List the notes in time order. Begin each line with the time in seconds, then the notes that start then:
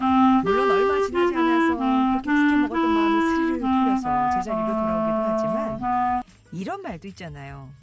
0.00 C4
0.43 G4
1.12 F4
1.32 E4
1.77 C4
2.24 D4
2.71 E4
3.59 C4
4.00 B3
4.46 A3
5.79 B3